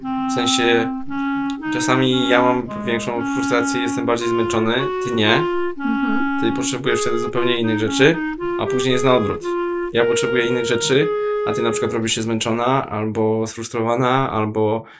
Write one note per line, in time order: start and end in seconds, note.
0.00 1.04 C4
1.06 1.58 C#4
1.58 2.08 D#4
2.08 2.60 C#4
2.65 3.14 G#3
3.14 4.17 C#4
4.17 4.69 F4
4.75 5.22 F#4
5.22 5.74 F4
5.76 6.80 C#4
6.82 7.32 G#4
7.32 7.58 F4
7.60 7.83 D#4
7.83 8.09 C#4
8.09 8.35 D#4
8.37 8.63 F4
8.63 8.87 G4
8.87 9.39 G#4
9.40 9.92 F4
9.92 10.96 A#4
10.97 12.01 G#4